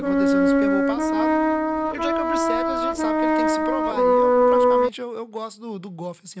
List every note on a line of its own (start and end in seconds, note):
0.00 0.96 C#4
0.96 1.94 D#4
1.97 2.96 E4
2.96 3.94 D#4
3.94 4.89 B3